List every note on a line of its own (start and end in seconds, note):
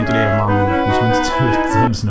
0.00 0.43 C#4
0.00 0.44 C#4
0.00 0.42 G#4
0.00 0.46 E5
0.44 0.65 B3
0.44 0.64 D#4
0.44 1.73 B4
0.44 1.30 F#5
0.64 0.86 C#4
0.64 0.84 E4
0.86 1.07 D#4
0.86 1.06 F#4
1.06 1.27 B3
1.06 1.26 D#4
1.27 1.48 E4
1.27 1.87 E4
1.27 1.67 G#5
1.51 1.68 D#4
1.67 1.87 C#4
1.67 1.87 A4
1.67 1.87 A5